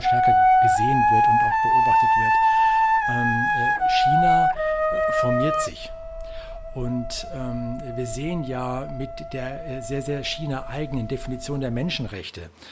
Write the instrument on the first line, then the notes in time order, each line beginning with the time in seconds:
flute
0.00 F#5
0.75 G#5
1.50 A5
3.01 G#5
3.77 F#5
4.55 D#5
5.66 E5